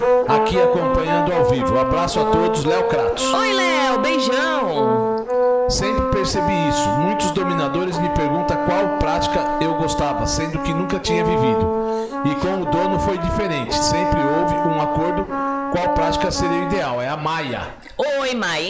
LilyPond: \new Staff \with { instrumentName = "trombone" } { \time 4/4 \tempo 4 = 114 b8 a8 b8 c'8 d'8 b8 c'4 | a4 ais4 c'2~ | c'4 a4 b4 c'4 | d'2 cis'4 d'4~ |
d'1 | cis'4 a2 cis'4 | d'4 e'4 d'2~ | d'4 cis'4 d'4 cis'4 | }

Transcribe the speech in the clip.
aqui acompanhando ao vivo. Abraço a todos, Léo Kratos. Oi, Léo, beijão. Sempre percebi isso. Muitos dominadores me perguntam qual prática eu gostava, sendo que nunca tinha vivido. E com o dono foi diferente. Sempre houve um acordo qual prática seria o ideal? É a Maia. Oi, Maia.